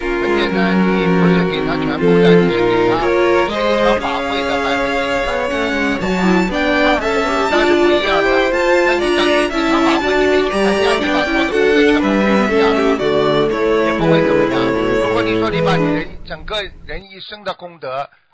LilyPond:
<<
  \new Staff \with { instrumentName = "violin" } { \time 4/4 \tempo 4 = 120 ais'1 | a'4 ais'4 cis''4 dis''4 | f''2. fis''4 | a''4 g''4 a''2 |
g''4 a''4 ais''4 a''4~ | a''4 ais''4 g''4 fis''4 | e''2 d''4 cis''4 | b'4 cis''2 b'4 | }
  \new Staff \with { instrumentName = "violin" } { \time 4/4 f'4 fis'2. | f'2 ais'4 c''4 | cis''1~ | cis''4 d''4 e''4 d''4~ |
d''8 c''4. d''4 e''4 | d''2. a'4 | b'4 a'8 g'8 fis'4 e'4~ | e'2.~ e'8 d'8 | }
  \new Staff \with { instrumentName = "viola" } { \time 4/4 cis'2. c'4~ | c'8 dis'16 c'16 dis'4 f'4 gis'4~ | gis'2. cis'4 | fis'8 e'8 d'4 a'8 g'8 f'4 |
g'4 f'2 e'4 | fis'4 g'4 d'8 e'8 fis'8 d'8~ | d'8 cis'16 b16 cis'4 a2 | gis4 a2 gis4 | }
  \new Staff \with { instrumentName = "cello" } { \time 4/4 ais8 gis8 fis4 f4 dis4 | f4 ais,4 ais4 gis4 | cis'2~ cis'8 b8 a8 gis8 | fis4 b4 cis'4 d'4 |
e'4 f'4 d'4 cis'4 | d'4 g8 a8 b8 cis'8 d'4 | g4 a4 d4 a4 | e8 d8 c8 b,8 a,4 e4 | }
>>